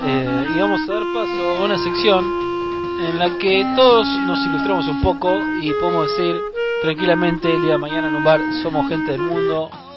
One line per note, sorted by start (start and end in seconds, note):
0.00 0.21 C4
0.23 0.43 C#4
0.43 0.87 D#4
0.87 3.48 F4
3.50 3.90 C4
3.90 5.21 C#4
5.22 5.64 D#4
5.64 6.51 G#4
6.53 6.94 A#4
6.94 7.38 D#4
7.40 7.84 F4
7.86 8.69 D#4
8.69 8.89 C#4
8.89 9.11 D#4
9.15 9.32 F4
9.32 9.54 G4